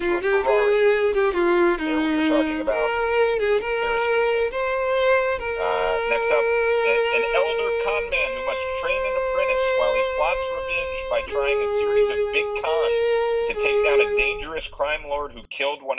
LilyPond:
\new Staff \with { instrumentName = "violin" } { \time 4/4 \tempo 4 = 133 f'8 g'8 gis'4. g'8 f'4 | dis'2 ais'4. gis'8 | ais'2 c''2 | ais'1~ |
ais'2 c''2~ | c''1~ | c''4 gis'2. | ais'2 gis'2 | }